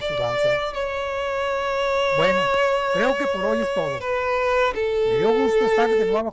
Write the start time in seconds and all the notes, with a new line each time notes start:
0.00 D5
0.73 C#5
4.00 B4
4.74 A4